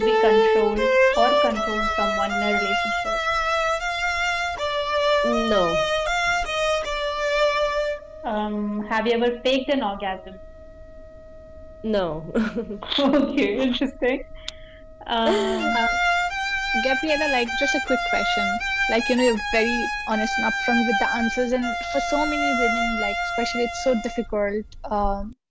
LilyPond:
\new Staff \with { instrumentName = "violin" } { \time 4/4 \tempo 4 = 79 a'4 c''8 d''8 e''4 f''4 | e''4 f''4 d''4 dis''4 | f''8 dis''8 d''4. dis''4.~ | dis''1~ |
dis''1~ | dis''8 f''4 g''4 gis''8 g''8 f''8~ | f''8 g''8 gis''16 ais''16 gis''4 g''4.~ | g''8 f''2.~ f''8 | }